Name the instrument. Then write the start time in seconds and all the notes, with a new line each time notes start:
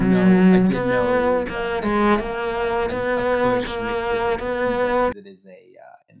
cello
0.00 F#3
0.73 B3
1.49 A#3
1.82 G#3
2.19 A#3
2.89 B3
3.66 A#3
4.39 B3